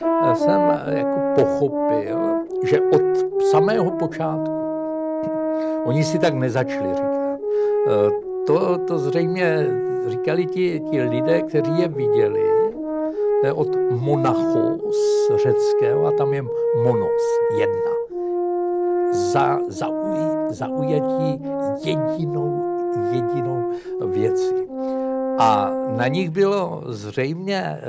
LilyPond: \new Staff \with { instrumentName = "horn" } { \time 4/4 \tempo 4 = 73 e'8 d'8 cis'4 d'8 e'8 fis'4 | g'8 fis'16 e'16 dis'2. | cis'4 gis'4 fis'2~ | fis'4 dis'4 e'8 gis'8 a'8 dis'8 |
gis'8 fis'8 e'4 gis'2 | ais'2 f'2 | dis'4 c'4 cis'8 dis'8 f'4~ | f'4 fis'4 c'2 | }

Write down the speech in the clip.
eh, jsem eh, jako pochopil, že od samého počátku, oni si tak nezačali říkat, eh, to, to zřejmě říkali ti, ti lidé, kteří je viděli, to je od monachos řeckého a tam je monos, jedna. Za, zauj, zaujatí jedinou, jedinou věcí. A na nich bylo zřejmě eh,